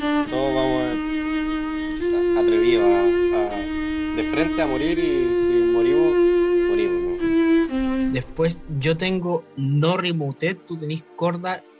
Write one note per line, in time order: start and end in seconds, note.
0.00 0.25 D4
0.27 2.00 D#4
2.00 3.48 F4
3.50 4.96 D#4
4.96 7.19 F4
7.20 7.68 E4
7.68 8.18 C4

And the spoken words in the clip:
Todos vamos a- atrevidos a, a- de frente a morir y si morimos, morimos, ¿no? Después yo tengo Norri Mutet, tú tenés Corda